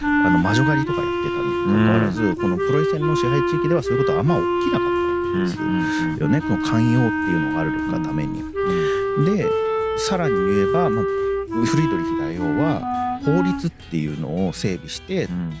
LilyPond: \new Staff \with { instrumentName = "clarinet" } { \time 4/4 \tempo 4 = 141 d'4 dis'4 f'2~ | f'4 dis'8 f'8 g'4 f'4~ | f'4 g'4 f'2~ | f'4 dis'4. d'8 dis'4~ |
dis'1 | g'2 a'2 | g'2. e'4~ | e'4 d'4 b4 cis'4 | }